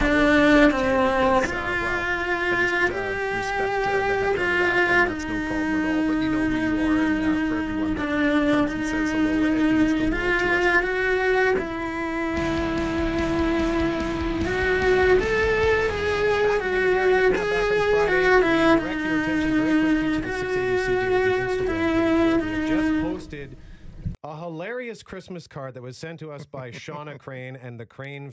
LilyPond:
\new Staff \with { instrumentName = "cello" } { \time 4/4 \tempo 4 = 83 d'4 c'4 f'2 | g'2 f'4 dis'4~ | dis'2. d'4 | dis'2 f'4 fis'4 |
e'1 | fis'4 a'4 gis'4 fis'4 | gis'4 fis'8 e'8 dis'2 | fis'2 e'4 dis'4 | }